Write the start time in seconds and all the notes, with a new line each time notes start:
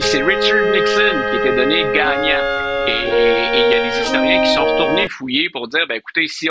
0.00 G#3 G#4 C5 D#5
2.03 C#4 C#5 F5
3.04 A#3 A#4 G5
4.04 C4 D#4 D#5
4.57 A#3 C#5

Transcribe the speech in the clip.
C'est Richard Nixon qui était donné gagnant. Et, il y a des historiens qui sont retournés fouiller pour dire, ben écoutez, si